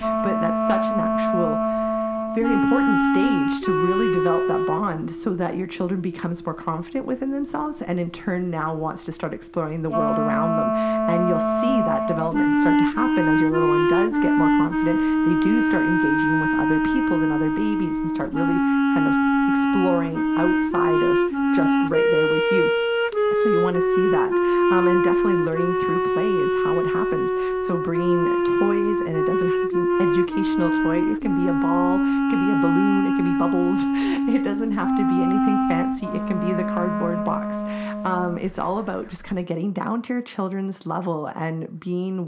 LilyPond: \new Staff \with { instrumentName = "clarinet" } { \time 4/4 \tempo 4 = 50 a2 cis'4 fis'4 | e'1~ | e'16 a2 d'8 dis'8 f'8 d'16~ | d'16 dis'2. cis'8.~ |
cis'8. dis'8 f'8 cis'8 ais'4 gis'8 fis'16~ | fis'16 f'4 fis'2 f'8.~ | f'16 fis'8 f'8 dis'8. cis'2~ | cis'4 c'4 gis2 | }